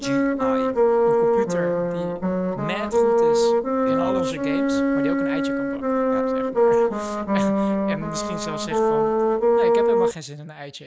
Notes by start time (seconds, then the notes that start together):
0.00 C#4
0.37 C4
0.74 A#3
1.46 F3
2.21 F#3
2.56 G#3
2.90 A#3
3.63 C4
4.34 C#4
5.80 C4
6.54 A#3
6.89 G#3
7.26 G3
7.99 G#3
8.69 A3
9.39 A#3